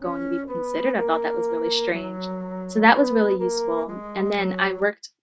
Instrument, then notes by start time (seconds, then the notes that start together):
bassoon
0.00 C#4
0.47 B3
0.96 A#3
1.92 F#3
2.91 B3
3.38 A#3
3.86 G#3
4.36 F#3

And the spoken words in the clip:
going to be considered. I thought that was really strange. So that was really useful. And then I worked